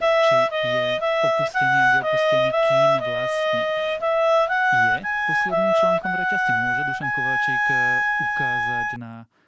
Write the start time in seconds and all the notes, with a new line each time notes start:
0.00 E5
0.50 D#5
1.00 E5
1.53 F#5
2.02 D#5
2.51 E5
3.00 D#5
4.00 E5
4.48 F#5
5.02 G#5
5.50 E5
6.02 F#5
7.00 G#5